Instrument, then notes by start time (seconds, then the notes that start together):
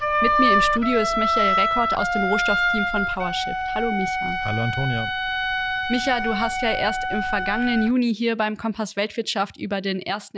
oboe
0.00 D5
0.81 E5
1.97 F5
3.19 F#5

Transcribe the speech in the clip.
Mit mir im Studio ist Michael Rekord aus dem Rohstoffteam von PowerShift. Hallo Micha. Hallo Antonia. Micha, du hast ja erst im vergangenen Juni hier beim Kompass Weltwirtschaft über den ersten